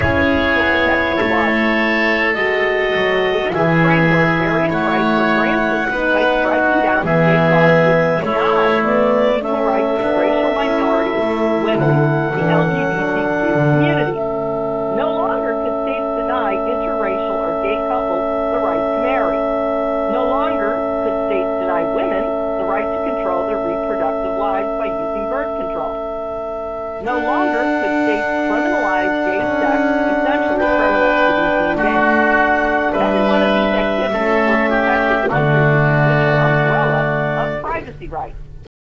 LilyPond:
<<
  \new Staff \with { instrumentName = "clarinet" } { \time 4/4 \tempo 4 = 51 cis''2 dis''4 e''4 | fis''2 e''4 cis''8 d''8 | e''2 fis''2 | e''1~ |
e''1~ | e''2. fis''4~ | fis''2 g''4 fis''4 | e''2 d''2 | }
  \new Staff \with { instrumentName = "oboe" } { \time 4/4 gis'4 a'2 gis'4 | cis''4 b'8 fis'8 gis'4 e'4 | a'1~ | a'1~ |
a'1~ | a'1~ | a'2 b'4 fis'4 | b'4 a'8 g'8 fis'2 | }
  \new Staff \with { instrumentName = "horn" } { \time 4/4 e'2 fis'4 e'4~ | e'4 dis'4 b4 a8 b8 | cis'8 d'8 e'4. d'16 cis'16 d'4 | cis'1~ |
cis'1~ | cis'2. d'4~ | d'1~ | d'4 cis'4 a2 | }
  \new Staff \with { instrumentName = "double bass" } { \time 4/4 cis'8 b8 a4 gis8 fis8 e4 | a4 b4 e4 a4~ | a8 b8 cis'8 a8 d8 e8 fis8 d8 | a1~ |
a1~ | a2. d'4~ | d'4 cis'4 b4 a4 | g4 a4 d2 | }
>>